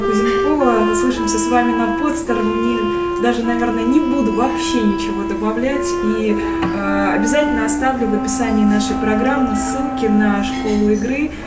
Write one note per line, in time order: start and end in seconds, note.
0.00 0.57 G4
0.57 1.13 F4
1.13 2.25 E4
2.25 3.38 F4
3.40 5.67 E4
5.68 6.24 F4
6.24 6.80 E4
6.80 7.91 D4
7.91 11.31 C4